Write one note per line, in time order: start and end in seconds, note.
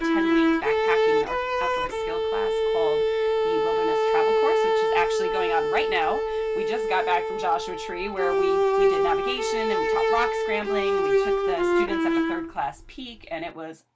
0.00 0.62 E4
0.63 1.26 A4
1.26 1.89 B4
1.90 8.15 A4
8.15 9.36 G4
9.36 10.61 A4
10.64 11.57 G4
11.57 11.88 F4
11.88 12.51 E4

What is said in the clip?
10 week backpacking and outdoor skill class called the Wilderness Travel Course, which is actually going on right now. We just got back from Joshua Tree where we, we did navigation and we taught rock scrambling and we took the students up a third class peak and it was